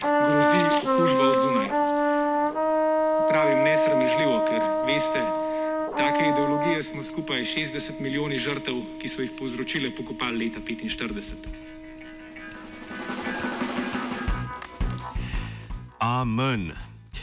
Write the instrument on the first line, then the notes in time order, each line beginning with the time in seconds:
trombone
0.02 D4
0.84 C4
1.69 D4
2.54 D#4
5.94 D4
6.78 D#4